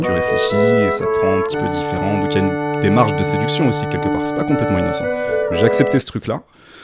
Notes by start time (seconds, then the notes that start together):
0.00 B3 F#4 B4 D#5
0.26 A3
0.48 G#3 B3 E5
0.99 A3 E4 A4 C#5
1.50 D3 D4 F#5
4.01 D4
4.50 A4 D5
4.76 C#4
5.00 B3 B4
5.27 A3
5.50 G#3 B3 E5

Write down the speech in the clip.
que tu réfléchis et ça te rend un petit peu différent. Donc il y a une démarche de séduction aussi quelque part. C'est pas complètement innocent. Mais j'ai accepté ce truc là